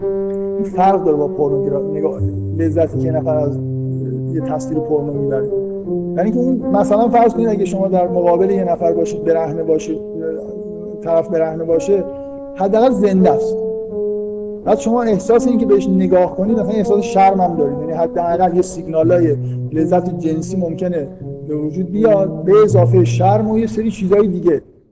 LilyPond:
\new Staff \with { instrumentName = "tuba" } { \time 4/4 \tempo 4 = 82 g4 fis4 g4 g,4 | c2 c'8 ais8 gis8 g8 | f4 c'4 f4 ais4 | gis1 |
cis'4. b8 a4 gis4 | cis'4 c'4 cis'8 b8 ais4 | b4 fis4 b,4 f4 | fis4 cis4 dis4 ais,4 | }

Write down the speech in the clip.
این فرق داره با پورنوگرافی نگاه لذتی که نفر از یه تصویر پورنو می‌بره. یعنی که اون مثلا فرض کنید اگه شما در مقابل یه نفر باشید برهنه باشه طرف برهنه باشه حداقل زنده است. بعد شما احساس این که بهش نگاه کنید مثلا احساس شرم هم دارید. یعنی حداقل یه سیگنالای لذت جنسی ممکنه به وجود بیاد به اضافه شرم و یه سری چیزهای دیگه.